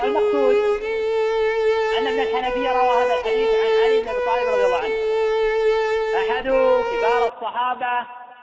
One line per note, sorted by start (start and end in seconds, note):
0.00 0.80 G#4
0.80 2.43 A4
2.44 3.23 B4
3.23 4.04 A4
4.07 4.80 B4
4.80 6.42 A4
6.50 7.29 A#4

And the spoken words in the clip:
المقصود أن ابن الحنفية روى هذا الحديث عن علي بن أبي طالب رضي الله عنه. أحد كبار الصحابة